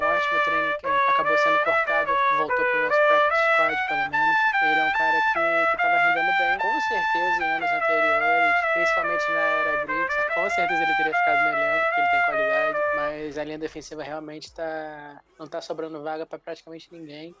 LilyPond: \new Staff \with { instrumentName = "trumpet" } { \time 4/4 \tempo 4 = 146 d''2 cis''4 d''4 | e''8 d''8 cis''4 b'4 d''4 | e''4 fis''8 g''8 a''4 g''4 | a''4 e''4 f''4 g''4 |
a''2 g''8 f''8 e''4 | f''4 e''4 d''2 | c''8 d''8 e''8 f''8 g''4 f''4 | e''4 f''4 dis''4 d''4 | }